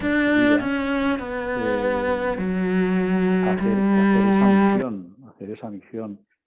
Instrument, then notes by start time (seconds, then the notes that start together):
cello
0.01 D4
0.59 C#4
1.19 B3
2.37 F#3
3.59 G3